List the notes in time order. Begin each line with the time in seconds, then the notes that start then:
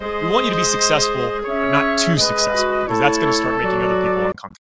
0.00 G#3 G#4 C5 D#5
1.43 C#4 C#5 E5
2.15 G#3 B4 D#5
2.54 F#4
2.86 A3 E4 A4 C#5
3.61 F#3 F#4 D5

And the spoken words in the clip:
we want you to be successful, but not too successful because that's going to start making other people uncomfortable.